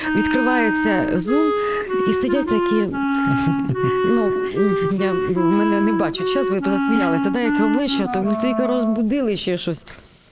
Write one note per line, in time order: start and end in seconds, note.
0.00 1.23 D#4
1.24 1.85 G#4
1.85 2.26 F#4
2.26 2.34 F4
2.34 2.45 D#4
2.45 2.86 F4
2.89 3.71 C#4
3.71 4.52 F#4
4.52 4.93 G4
4.95 5.32 F#4
5.32 6.14 E4
6.14 6.55 F#4
6.58 7.40 C#4
7.40 7.81 D4
7.82 8.02 C#4
8.02 8.22 B3
8.22 9.04 A3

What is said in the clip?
відкривається Zoom і сидять такі. Ну, я мене не бачу час, ви засміялися, да, яке обличчя, то ми тільки розбудили ще щось.